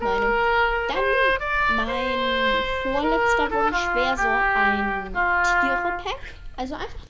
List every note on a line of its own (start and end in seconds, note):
0.00 0.93 A#4
0.93 1.39 C5
1.39 1.86 D5
1.86 3.02 C5
3.02 3.49 A#4
3.50 3.71 A4
3.71 4.16 F4
4.16 5.09 G4
5.14 6.07 F4